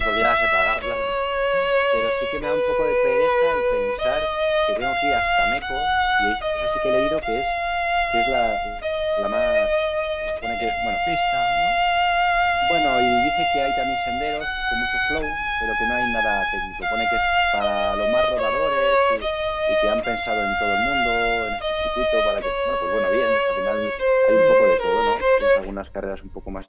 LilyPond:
\new Staff \with { instrumentName = "violin" } { \time 4/4 \tempo 4 = 75 e''4 cis''2 b'4~ | b'4 dis''4 f''4 fis''4 | dis''4 f''2 dis''4~ | dis''4 f''2.~ |
f''2 fis''4 gis''4~ | gis''4 f''4 dis''4 cis''4 | dis''4 f''2 dis''4 | cis''2 c''4 ais'8 c''16 cis''16 | }